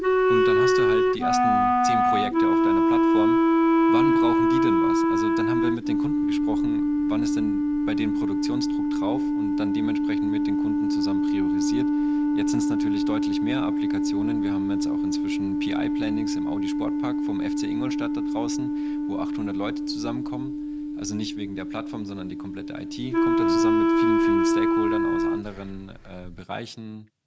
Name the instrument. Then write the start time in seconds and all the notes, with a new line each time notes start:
clarinet
0.00 F#4
1.18 B3
2.31 E4
5.78 D4
23.11 E4